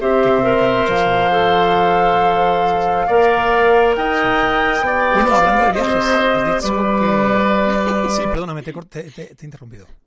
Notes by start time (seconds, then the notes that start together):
0.00 C4 G4 C5 E5
0.42 A#4
0.87 F3 F5
1.31 A4
3.06 A#3 A#4 D5
3.95 D#4 D#5 G5
4.80 B3 G4 D5
5.29 F5
5.72 C4 C5 D#5
6.60 G3 B4 D5